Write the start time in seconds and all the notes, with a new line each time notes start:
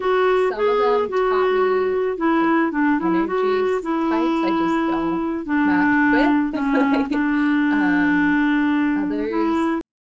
0.00 F#4
0.55 G#4
1.09 F#4
2.17 E4
2.71 D4
2.99 E4
3.26 F#4
3.82 E4
5.45 D4
6.53 C#4
7.10 D4
9.28 E4